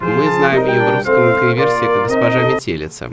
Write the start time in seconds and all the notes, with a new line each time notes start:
0.00 F3 F4 G#4 C5
0.24 A5
0.51 G3 D#4 A#4 D#5
0.67 G5
0.77 D4
1.04 A3 C4 C5 F5
1.55 A#3 F4 A#4 D5
2.08 C4 D#4 D#5
2.35 A4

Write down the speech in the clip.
мы знаем ее в русском версии как «Госпожа Метелица».